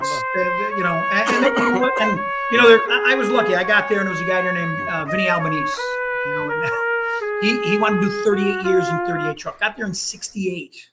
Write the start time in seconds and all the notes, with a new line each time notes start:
0.00 C5
0.69 C#5
1.41 A#4
1.80 C5
2.15 C#5
2.87 G#4
3.61 C#5
5.06 D#5
5.39 C#5
5.77 B4
6.49 A#4
7.21 G#4
8.31 F#4
8.64 F4